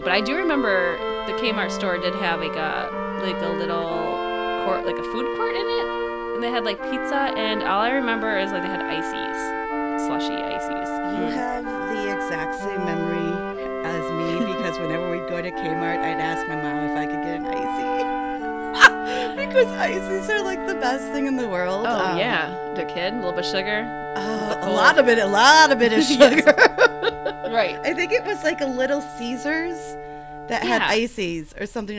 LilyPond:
<<
  \new Staff \with { instrumentName = "flute" } { \time 4/4 \tempo 4 = 62 e''2 d''2 | f''4 d''2 c''4 | g''2 f''2 | g''2 e''2 |
g''4 fis''4 g''4 fis''4 | e''2 fis''2~ | fis''1~ | fis''1 | }
  \new Staff \with { instrumentName = "oboe" } { \time 4/4 c''2. ais'4 | c''4 ais'2 g'8 a'8 | ais'8 a'2.~ a'8 | g'4 b'4 c''2 |
a'2 b'4 fis'4 | b'4 a'2.~ | a'1~ | a'1 | }
  \new Staff \with { instrumentName = "clarinet" } { \time 4/4 g'4 a'2~ a'8 g'8 | f'2. dis'4 | e'2 d'2~ | d'4 g'2. |
e'4 d'2.~ | d'4 cis'4 d'2~ | d'1~ | d'1 | }
  \new Staff \with { instrumentName = "bassoon" } { \time 4/4 c'8 b8 a8 g8 fis4 g4 | a4 ais2 c'4 | cis'2 d'2 | b4 g4 c'2 |
cis'4 d'4 b4 a4 | g4 a4 d2~ | d1~ | d1 | }
>>